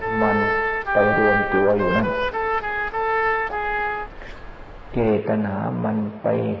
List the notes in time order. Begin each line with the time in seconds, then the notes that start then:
0.00 A4
0.85 G4
1.78 C5
2.02 B4
2.32 A4
2.61 G#4
2.92 A4
3.50 G#4